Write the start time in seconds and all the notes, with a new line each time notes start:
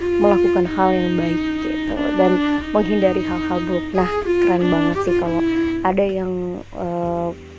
0.00 F4
0.64 D#4
1.96 D4
2.61 D#4
3.94 G#4
4.25 F4
4.61 D4
4.94 G4
5.08 F4
5.25 E4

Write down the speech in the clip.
melakukan hal yang baik gitu dan menghindari hal-hal buruk. Nah, keren banget sih kalau ada yang uh,